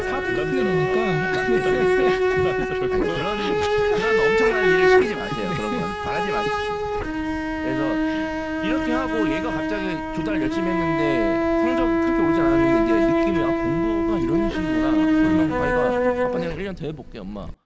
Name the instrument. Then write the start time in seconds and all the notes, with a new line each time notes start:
cello
0.00 F#4
3.02 G#4
4.00 A4
4.50 F#4
5.01 G#4
7.02 D#4
10.50 E4
14.53 D#4
15.49 B3